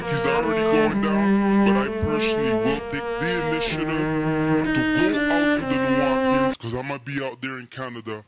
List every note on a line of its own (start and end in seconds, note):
0.00 0.43 A#3
0.43 0.90 A3
0.92 1.85 G3
1.85 2.77 A3
2.77 3.70 A#3
3.71 4.64 D#3
4.65 5.12 D#4
5.12 5.59 D4
5.60 6.53 C4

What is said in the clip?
He's already going down, but I personally will take the initiative to go out to the Nuwaubians because I'm gonna be out there in Canada